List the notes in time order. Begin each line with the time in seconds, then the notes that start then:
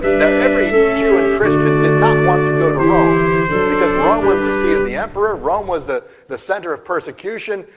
0.00 G3 D4 B4 E5
0.70 A3 C#4 A4
1.08 G4
1.40 D3 A3 F#4 D5
2.78 E3 E4 G4 C5
3.48 F#3 D4 A4
4.20 G3 G4 B4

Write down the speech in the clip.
Now, every Jew and Christian did not want to go to Rome because Rome was the seat of the emperor. Rome was the, the center of persecution.